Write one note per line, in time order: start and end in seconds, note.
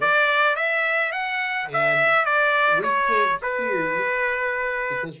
0.00 0.56 D5
0.56 1.12 E5
1.12 1.68 F#5
1.73 2.25 E5
2.25 2.81 D5
2.83 3.39 C#5
3.42 5.09 B4